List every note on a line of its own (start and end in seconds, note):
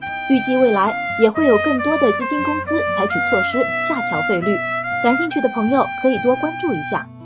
0.01 0.86 G5
0.86 1.30 F5
1.34 1.78 D#5
1.78 2.21 D5
2.21 2.65 C5
2.66 3.09 D5
3.09 3.52 F5
3.52 3.95 E5
3.95 4.39 F5
4.41 4.83 E5
4.83 5.27 F5
5.29 7.05 G5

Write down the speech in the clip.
预计未来也会有更多的基金公司采取措施下调费率。感兴趣的朋友可以多关注一下。